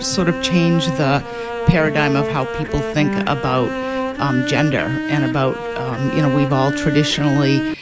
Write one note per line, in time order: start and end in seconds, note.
0.00 1.19 C4
1.19 1.76 A#3
1.76 2.35 A3
2.35 2.65 A#3
2.67 2.96 A3
2.97 3.27 G3
3.27 3.56 A#3
3.56 4.15 C4
4.15 4.74 D4
4.76 5.34 D#4
5.34 5.94 A#3
5.95 6.51 C4
6.51 7.10 D4
7.14 7.74 D#4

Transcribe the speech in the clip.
sort of change the paradigm of how people think about um, gender and about um, you know we've all traditionally